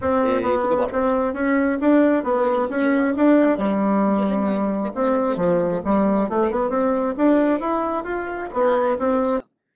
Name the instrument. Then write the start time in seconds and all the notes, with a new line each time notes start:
bassoon
0.01 C4
0.42 B3
0.92 C4
1.33 C#4
1.80 D4
2.23 B3
2.69 C#4
3.16 D4
3.58 G3
4.95 C4
5.36 F3
5.85 G3
6.29 A3
6.50 B3
6.69 C4
7.17 D4
7.60 E4
8.04 F4
8.53 B3
8.98 C4